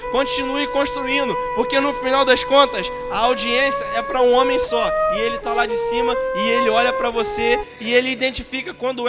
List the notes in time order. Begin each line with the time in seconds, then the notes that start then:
0.00 B4
3.21 C#5
4.16 B4
4.67 D#5
5.15 C#5
5.41 G#4
5.67 A#4
6.12 C5
7.13 G#4